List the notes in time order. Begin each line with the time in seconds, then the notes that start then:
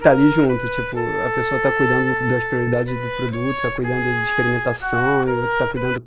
0.00 A#4
0.48 B4
0.95 A4
2.86 B4
3.32 C#5
3.83 G#4
4.80 F#4
5.26 A#4
5.76 B4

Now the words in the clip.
tá ali junto, tipo, a pessoa tá cuidando das prioridades do produto, tá cuidando de experimentação, e outro tá cuidando do